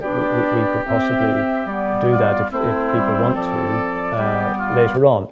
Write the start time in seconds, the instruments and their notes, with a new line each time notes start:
0.00 bassoon B3, clarinet D4, oboe G4, flute D5
0.84 clarinet C4, bassoon C4, flute E5
1.65 bassoon G3, clarinet B3, flute D5
2.10 oboe F4
2.48 bassoon A3, clarinet C4, oboe E4, flute C5
2.93 bassoon G3
3.34 bassoon F3, oboe A4, flute D5
4.16 bassoon G3, clarinet B3, oboe G4
4.58 oboe F4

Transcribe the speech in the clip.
We, we could possibly do that if, if people want to uh, later on.